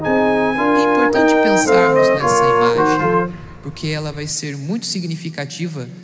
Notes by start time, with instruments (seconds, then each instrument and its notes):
0.00 tuba C4, trombone D#4, horn G#4, trumpet G#5
0.57 tuba D4, trombone F4, horn A#4
1.11 trombone D#4, tuba D#4, trumpet G5
1.65 tuba A3, trombone C4, horn C5, trumpet F5
1.94 trumpet D#5
2.19 tuba A#3, trombone F4, horn A#4, trumpet C#5
2.74 tuba D#3, trombone F#4, trumpet C5
2.99 tuba F3, trombone F4, horn A4